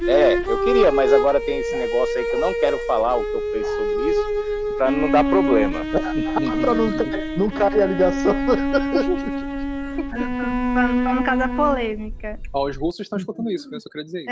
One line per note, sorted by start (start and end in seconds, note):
0.00 0.44 F4
0.45 0.88 G4
0.88 1.30 G#4
1.30 3.06 A#4
3.10 4.84 G#4
4.84 5.71 C#4
5.71 7.48 D#4
7.50 10.14 C#4
10.14 11.91 B3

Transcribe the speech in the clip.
É, eu queria, mas agora tem esse negócio aí que eu não quero falar o que eu penso sobre isso, para não dar problema. para não, não cair a ligação. Para não causar polêmica. Ó, os russos estão escutando isso, eu só queria dizer isso.